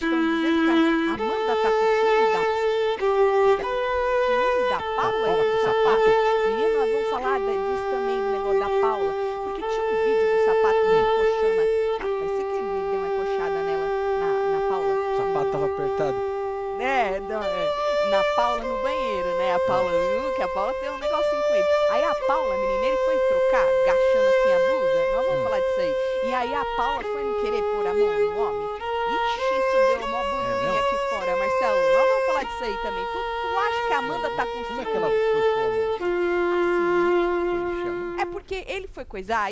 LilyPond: \new Staff \with { instrumentName = "violin" } { \time 4/4 \tempo 4 = 50 e'4 a'4. g'8 b'4 | a'2 g'2 | a'2 g'2~ | g'2~ g'8 d''4 c''8~ |
c''4. d''4 c''4.~ | c''2 ais'8 gis'4. | ais'8 c''8 cis''4 c''4 ais'4~ | ais'4 a'4 f'2 | }